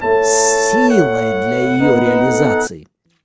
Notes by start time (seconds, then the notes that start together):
0.00 A3 E4 C#5 A5
0.90 F#5
1.78 B3 D#4 B4
2.24 A4